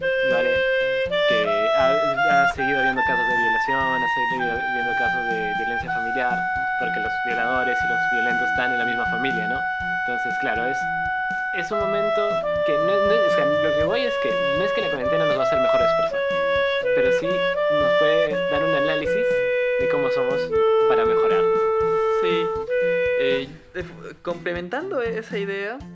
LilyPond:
\new Staff \with { instrumentName = "clarinet" } { \time 4/4 \tempo 4 = 82 c''4. d''8 e''4 f''8 g''8 | a''4 ais''4 g''2 | fis''1~ | fis''1 |
e''4 d''2 cis''4~ | cis''8 d''8 e''4 cis''4 b'8 cis''8 | d''4 cis''4 b'2 | a'2. b'4 | }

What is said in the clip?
lo haré. Que ha, ha seguido habiendo casos de violación, ha seguido habiendo casos de violencia familiar, porque los violadores y los violentos están en la misma familia, ¿no? Entonces, claro, es, es un momento que no, no es, lo que voy es que no es que la cuarentena nos va a hacer mejores personas, pero sí nos puede dar un análisis de cómo somos para mejorar, ¿no? Sí. Eh, de- complementando esa idea,